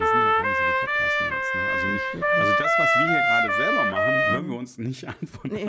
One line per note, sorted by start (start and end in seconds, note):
0.00 0.43 A4
0.43 0.86 C5
0.86 1.30 D5
1.30 2.18 C5
2.21 2.63 D5
2.63 3.07 E5
3.07 3.47 F5
3.47 3.91 D5
3.95 4.38 D#5